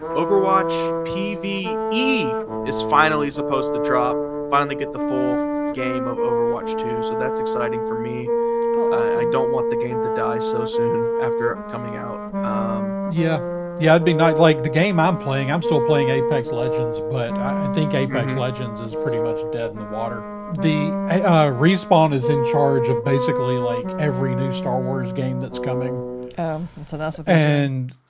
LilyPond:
\new Staff \with { instrumentName = "bassoon" } { \time 4/4 \tempo 4 = 73 e2 a4 a,4 | d2 d'4 c'8 ais8 | a2 ais2 | a4 ais4 gis4 g4 |
f4 dis4 gis4 ais4 | dis4 g4 gis4 dis4 | gis4 g4 gis4 ais4 | b4 fis2 b,4 | }